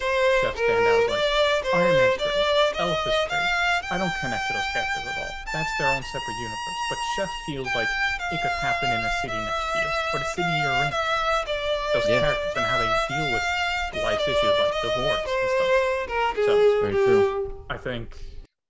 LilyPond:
\new Staff \with { instrumentName = "violin" } { \time 4/4 \tempo 4 = 110 c''4 ais'4 d''4 c''4 | d''4 dis''4 f''4 g''4~ | g''2 a''4 ais''4~ | ais''2 g''4 f''4~ |
f''4 e''2 f''4 | e''4 d''2 e''4 | f''4. dis''8 d''4 dis''4 | c''4. ais'8 gis'4 g'4 | }